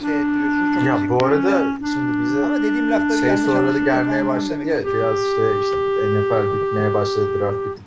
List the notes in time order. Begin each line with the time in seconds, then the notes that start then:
0.00 D4
1.18 C#4
1.80 D4
4.82 G4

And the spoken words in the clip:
seyrettiriyorsunuz. Çok Ya bu arada de. şimdi bize ama dediğim lafta bir şey soruları gelmeye başladı ya istedim. biraz işte işte NFL bitmeye başladı draft bitti